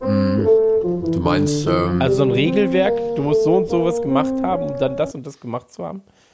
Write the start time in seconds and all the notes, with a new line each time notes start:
0.01 C4
0.44 A3
0.83 F3
1.01 E3
1.23 D3
1.63 E3
1.81 F3
2.05 G3
2.44 C4
2.84 A#3
3.25 A3
3.69 A#3
4.08 C4
4.49 C#4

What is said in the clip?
Du meinst, ähm, Also so ein Regelwerk, du musst so und so was gemacht haben, um dann das und das gemacht zu haben?